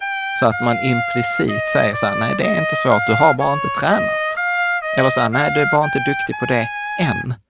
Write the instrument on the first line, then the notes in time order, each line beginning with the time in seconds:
trumpet
0.00 G5
0.50 F5
1.47 D#5
1.92 D5
2.41 D#5
2.90 F5
3.38 C#5
3.89 D#5
4.36 F5
4.81 D#5
5.32 F5
5.82 G5
6.30 G#5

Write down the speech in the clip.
Så att man implicit säger så här, nej det är inte svårt, du har bara inte tränat. Eller så här, nej du är bara inte duktig på det än.